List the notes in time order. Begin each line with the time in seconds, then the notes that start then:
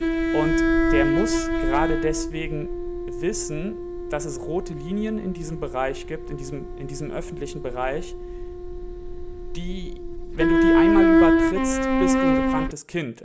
0.01 E4
2.29 F4
10.38 E4
11.54 C4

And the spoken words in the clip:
Und der muss gerade deswegen wissen, dass es rote Linien in diesem Bereich gibt, in diesem, in diesem öffentlichen Bereich, die, wenn du die einmal übertrittst, bist du ein gebranntes Kind.